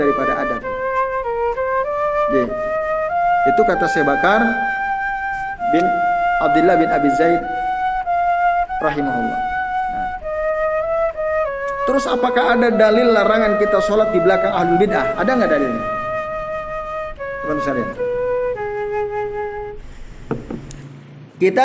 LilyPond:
\new Staff \with { instrumentName = "flute" } { \time 4/4 \tempo 4 = 97 d''4 c''4 ais'8 c''8 d''4 | dis''4 f''4 g''2~ | g''4 f''2. | fis''4 f''4 fis''16 gis''16 fis''4.~ |
fis''8 dis''4 e''8 dis''8 cis''4 b'8~ | b'8 e''4 dis''4 e''4 fis''8 | e''8 dis''2.~ dis''16 cis''16~ | cis''4 b'4 gis'2 | }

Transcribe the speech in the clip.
daripada adab. Ya. Itu kata Syekh Bakar bin Abdullah bin Abi Zaid rahimahullah. Nah. Terus apakah ada dalil larangan kita sholat di belakang ahlul bid'ah? Ada nggak dalilnya? Teman-teman sekalian. Kita